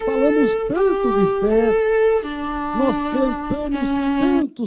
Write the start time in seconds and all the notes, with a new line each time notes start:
0.00 A4
0.75 G4
1.51 A4
2.22 D4
3.71 C#4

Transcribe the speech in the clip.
falamos tanto de fé. Nós cantamos tanto